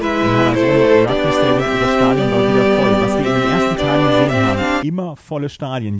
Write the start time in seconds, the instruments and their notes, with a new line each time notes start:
0.00 cello G#3, viola E4, violin B4 E5
0.53 cello A3, violin A4 C5
1.07 cello B3, viola D4, violin G4 D5
1.58 viola C4, violin E5
1.67 cello C4
2.16 cello G3, viola B3, violin D5
3.23 viola C4, cello C4, violin E5
3.77 cello B3, viola D4, violin D5
4.28 viola C4, cello C4, violin E5
4.57 viola D4, violin F5